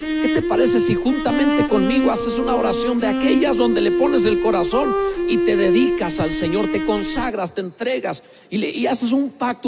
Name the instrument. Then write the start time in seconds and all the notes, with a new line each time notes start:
viola
0.01 D#4
0.41 F4
1.09 D#4
1.28 D4
1.69 C4
2.13 A#3
3.00 C4
3.44 F4
4.70 G4
5.16 F4
6.00 D#4